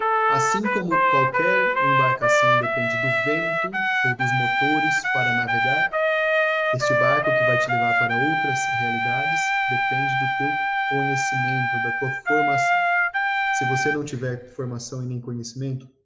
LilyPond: \new Staff \with { instrumentName = "trumpet" } { \time 4/4 \tempo 4 = 137 a'4. b'8 c''4 b'4 | c''4 d''4 e''2~ | e''8 fis''4 g''2 fis''8~ | fis''8 g''4 dis''2 d''8~ |
d''8 dis''4 f''4 g''4.~ | g''1~ | g''1 | f''2 g''2 | }